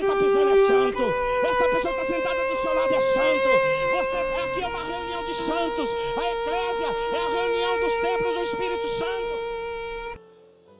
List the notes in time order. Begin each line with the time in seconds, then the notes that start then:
0.00 G4
0.94 B4
1.84 C5
4.62 A#4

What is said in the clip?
está pisando é santo. Essa pessoa está sentada do seu lado é santo. Você aqui é uma reunião de santos. A eclésia é a reunião dos templos do Espírito Santo.